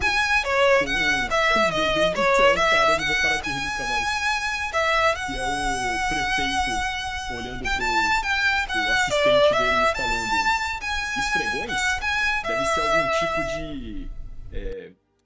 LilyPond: \new Staff \with { instrumentName = "violin" } { \time 4/4 \tempo 4 = 140 gis''4 cis''4 fis''4 e''4 | dis''4 cis''4 e''4 fis''4 | gis''2. e''4 | fis''1~ |
fis''4.~ fis''16 g''8 a''4 g''8.~ | g''16 fis''4 d''4 e''4 a''8.~ | a''4~ a''16 gis''2 fis''8. | gis''4 e''2. | }